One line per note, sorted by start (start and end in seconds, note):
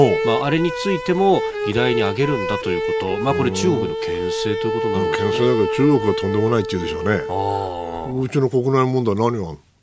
0.00 0.43 A4
0.43 1.31 B4
1.31 1.52 A4
1.52 1.73 G#4
1.73 2.17 A4
2.21 2.63 B4
2.63 3.07 A4
3.07 3.51 G#4
3.51 8.11 A4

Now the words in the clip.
まああれについても議題に挙げるんだということ、まあこれ中国の牽制ということなのか、ね、牽制だけど中国はとんでもないって言うでしょうね。あうちの国内問題何が